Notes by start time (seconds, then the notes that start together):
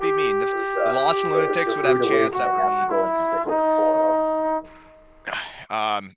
0.00 G4
2.32 F#4
2.90 E4
3.48 D#4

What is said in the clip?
be mean. The, was, The Lawson a Lunatics would have rude chance that were mean, Going yeah. sick here, four zero. Um,